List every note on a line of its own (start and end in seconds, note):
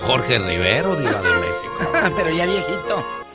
0.00 0.40 F3
0.00 0.41 G#4
0.00 0.38 C5
0.00 0.82 F5
0.40 0.60 A#3
0.40 1.19 A#4
0.40 1.21 C#5
0.62 0.81 G#3
0.81 1.20 G3
0.81 1.21 D#5
1.19 1.60 A3
1.19 3.21 F4
1.19 1.62 C5
1.19 1.61 F5
1.62 2.02 A#3
1.62 2.01 A#4
1.62 2.02 C#5
2.01 2.42 F3
2.01 2.41 A4
2.01 2.43 C5
2.42 2.82 A3
2.42 2.83 C5
2.42 2.84 F5
2.83 3.23 A#3
2.83 3.23 A#4
2.83 3.23 C#5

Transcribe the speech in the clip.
Jorge Rivero, diva de México. pero ya viejito.